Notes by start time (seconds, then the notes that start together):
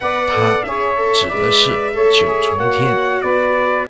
0.00 B3 B4 D5 F#5
0.31 A4
0.63 C#4 G#4 C#5 E5
0.96 A4
1.27 G#3 B4 D5
1.93 A3 A4 C#5
2.26 G#4
2.57 A#3 F#4 F#5
3.21 B3 B4 D5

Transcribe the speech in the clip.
它指的是九重天。